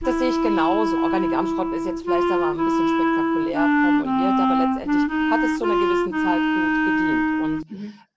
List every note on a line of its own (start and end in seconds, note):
0.01 2.04 E4
2.04 2.55 F4
2.55 3.52 E4
3.52 4.03 D4
4.03 4.79 C4
4.85 5.07 D4
5.07 5.58 D#4
5.60 6.09 F4
6.09 7.61 D#4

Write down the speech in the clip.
Das sehe ich genauso. Organigrammschrotten ist jetzt vielleicht aber ein bisschen spektakulär formuliert, aber letztendlich hat es zu einer gewissen Zeit gut gedient. Und mhm.